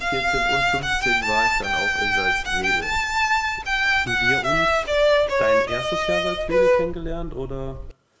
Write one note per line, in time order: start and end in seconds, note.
0.00 0.81 F5
0.82 1.01 F#5
1.01 1.22 G5
1.22 1.62 A5
1.63 2.44 G5
2.45 2.62 F#5
2.62 2.82 G5
2.82 3.63 A5
3.65 4.06 G5
4.06 4.43 F#5
4.43 4.84 E5
4.86 5.27 D5
5.29 5.67 C#5
5.67 6.48 D#5
6.50 6.90 B4